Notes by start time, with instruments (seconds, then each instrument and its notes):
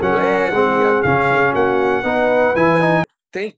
0.00 tuba F#3, trombone C#4, horn A#4, trumpet F#5
0.50 tuba G#3, trombone C4, horn G#4
1.02 tuba C#3, trombone C#4, trumpet F5
1.51 tuba A#3, horn F#4, trumpet F#5
2.01 tuba B3, trombone D#4, horn B4
2.55 tuba E3, trombone E4, trumpet G#5
2.80 trombone D#4